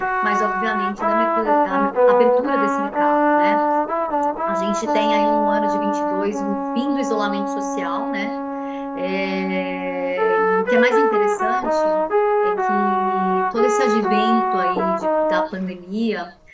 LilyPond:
\new Staff \with { instrumentName = "trombone" } { \time 4/4 \tempo 4 = 124 fis'2 e'4 d'8 cis'8 | b4 cis'4 d'2 | e'8 d'8 e'4 d'2~ | d'4 cis'2.~ |
cis'1~ | cis'4 a'4 b'8 a'8 gis'8 fis'8 | dis'4 gis'4 fis'2 | gis'4 fis'4. e'8 dis'4 | }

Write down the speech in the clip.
mas obviamente da abertura desse mercado, né? A gente tem aí um ano de 22, um fim do isolamento social, né? É, o que é mais interessante é que todo esse advento aí de, da pandemia